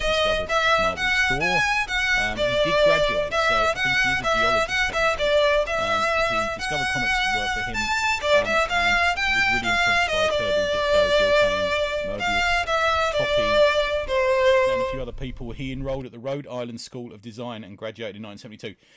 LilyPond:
\new Staff \with { instrumentName = "violin" } { \time 4/4 \tempo 4 = 128 dis''4 e''4 fis''4 gis''4 | fis''4 d''2 e''4 | fis''4 e''4 fis''8 e''8 d''4 | e''2 fis''2~ |
fis''8 a''4 d''8 e''8 f''4 g''8~ | g''8 f''4 dis''8 d''2~ | d''2 f''4 e''4 | d''2 c''2 | }